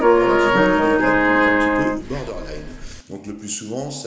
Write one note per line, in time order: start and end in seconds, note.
0.00 0.25 A#3
0.00 0.50 F4
0.00 0.98 A#4
0.00 0.99 C#5
0.26 0.51 G#3
0.53 0.76 F#3
0.53 2.00 D#4
0.76 1.01 D#3
0.99 1.99 G#3
0.99 1.97 G#4
0.99 2.00 C5